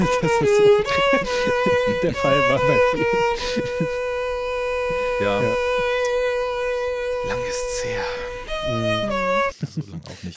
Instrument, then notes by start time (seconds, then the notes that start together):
violin
0.01 B4
0.22 A#4
0.43 G#4
0.85 C#5
1.24 B4
2.14 C#5
2.55 B4
2.94 A#4
3.38 B4
8.47 D#5
9.10 C#5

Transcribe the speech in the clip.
dass das so der Fall war bei vielen. Ja, Ja. lang ist's her. Mhm. Mhm. So lang auch nicht.